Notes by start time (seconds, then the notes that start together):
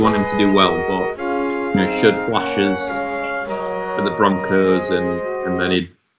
0.00 G#3 G#4 B4 D#5
0.56 F#4 A#4
1.15 C#4 F4 G#4 F5
1.73 C4 D#4
2.31 A#3 C#4 C#5 F#5
2.88 G#3 F5
3.46 F#3 A#4 D#5
4.60 G#3 G#4 C5
5.20 F#4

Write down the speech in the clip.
want him to do well. But you know, should flashes at the Broncos and and then he'd